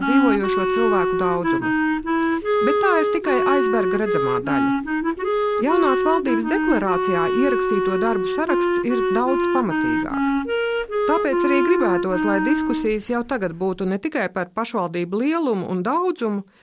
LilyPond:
\new Staff \with { instrumentName = "clarinet" } { \time 4/4 \tempo 4 = 149 cis'4 fis'2~ fis'8 e'8 | dis'4 e'4 gis'2 | fis'2 gis'4 cis'4 | dis'8 e'16 fis'16 gis'4 fis'4. e'8 |
dis'4 fis'2.~ | fis'4 f'4 fis'4 f'4 | dis'4 cis'4 ais'4 gis'4 | f'2 dis'2 | }